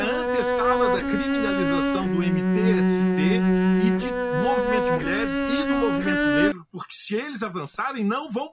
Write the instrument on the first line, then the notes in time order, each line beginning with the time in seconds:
cello
0.00 B3
1.00 C#4
2.04 F#3
4.00 B3
5.01 C#4
6.04 D4